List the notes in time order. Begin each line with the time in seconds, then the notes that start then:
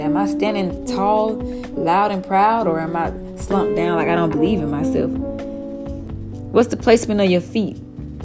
0.00 D4
0.43 C#4
0.86 B3
1.72 C#4
2.61 F#3
3.49 G#3
4.36 A#3
4.79 C4
5.19 C#4